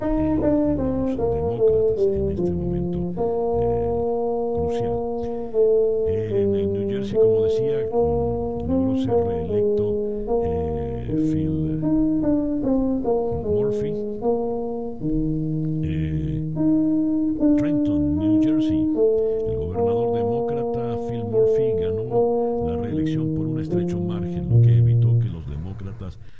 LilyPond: \new Staff \with { instrumentName = "tuba" } { \time 4/4 \tempo 4 = 76 dis'8 d'8 c'8 ais8 a8 g8 f4 | ais2. a4 | g4 a4 ais4 c'8 ais8 | gis4 ais4 dis4 dis'8 d'8 |
c'8 ais8 gis4 ais4 dis4~ | dis4 dis'4 d'4 dis'4 | a4 ais2 a4 | ais4 dis4 f4 ais,4 | }